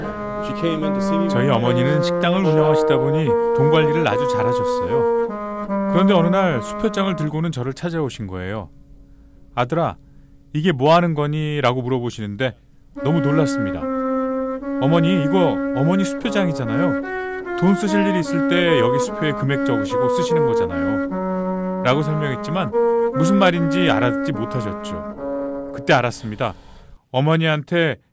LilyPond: \new Staff \with { instrumentName = "bassoon" } { \time 4/4 \tempo 4 = 74 gis4 g4 f4 dis4 | ais4 b4 ais8 gis8 g4 | gis4 cis2.~ | cis1 |
cis'4 c'4 cis'2 | cis8 cis'8 fis'8 f'8 dis'8 cis'8 b8 gis8 | cis'8 b8 ais8 cis'8 fis4 gis4 | ais8 c'8 cis'4 gis4 cis4 | }